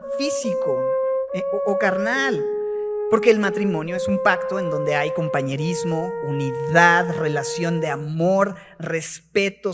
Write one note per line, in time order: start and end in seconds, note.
0.00 0.43 C#5
0.43 1.28 C5
1.28 2.12 C#5
2.12 3.84 G#4
3.85 5.56 C5
5.56 8.13 A#4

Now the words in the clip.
físico eh, o, carnal. Porque el matrimonio es un pacto en donde hay compañerismo, unidad, relación de amor, respeto,